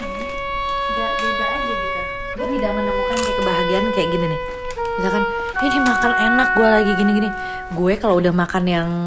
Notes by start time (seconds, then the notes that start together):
0.00 C#5
2.37 B4
4.76 A#4
5.53 F#4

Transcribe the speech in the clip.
gak beda aja gitu gue tidak menemukan kayak kebahagiaan kayak gini nih misalkan ini makan enak gue lagi gini gini gue kalau udah makan yang